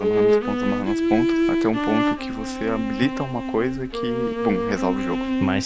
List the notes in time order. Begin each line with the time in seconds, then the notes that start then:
0.00 G#3
0.41 B3
0.86 E4
1.73 D4
2.16 C4
3.92 A#3
4.75 C4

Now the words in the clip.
amarrando as pontas, amarrando as pontas, até um ponto que você habilita uma coisa que, bom, resolve o jogo. Mas